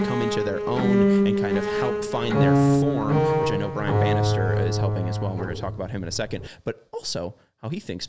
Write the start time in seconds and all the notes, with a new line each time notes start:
0.00 G#3
0.80 G3
1.54 G#3
2.34 C#3
3.10 D#3
3.89 G#2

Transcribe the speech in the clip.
come into their own and kind of help find their form, which I know Brian Bannister is helping as well. And we're going to talk about him in a second, but also how he thinks